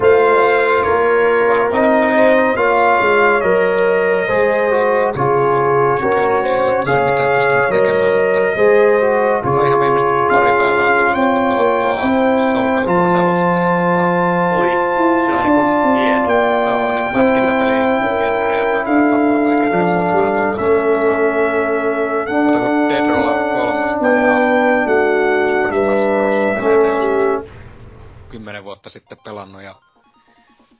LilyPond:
<<
  \new Staff \with { instrumentName = "trumpet" } { \time 4/4 \tempo 4 = 70 f''4 cis''4 dis''4 f''4 | dis''2 cis''2 | f''4 dis''2 cis''4 | f''4 g''2 a''4~ |
a''2. g''4~ | g''2 f''2 | e''2 fis''2 | g''4 fis''4 e''2 | }
  \new Staff \with { instrumentName = "horn" } { \time 4/4 c''4 ais'4. c''8 cis''4~ | cis''4 c''4 gis'4 ais'8 c''8 | cis''2 c''4 gis'4~ | gis'4 cis''4 c''2~ |
c''2 d''2 | c''4 ais'4 a'2~ | a'1 | b'4 fis'4 b'4 a'8 g'8 | }
  \new Staff \with { instrumentName = "trombone" } { \time 4/4 f'2 dis'4 f'4 | ais'4 gis'8 fis'8 f'4 fis'4 | gis'4 ais'4 gis'8 fis'8 f'4~ | f'2 e'4 f'4~ |
f'1 | e'2. d'4 | cis'2 d'2~ | d'2. cis'4 | }
  \new Staff \with { instrumentName = "tuba" } { \time 4/4 a4 ais4 c'4 ais8 gis8 | fis4 gis4 cis4 cis'4 | cis4 fis4 gis4 cis4 | cis'4 c'8 ais8 c'4 f4~ |
f4 f'8 e'8 d'8 c'8 ais4 | c'4 cis'4 d'4 f8 g8 | a2 d'4 cis'4 | b4 a4 g4 a4 | }
>>